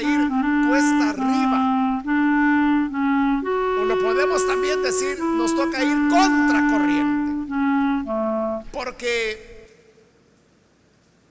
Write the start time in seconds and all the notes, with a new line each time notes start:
0.00 D4
0.29 C4
0.41 D4
1.15 C4
2.04 D4
2.89 C#4
3.42 F#4
5.17 E4
5.75 D4
7.47 C#4
8.04 A3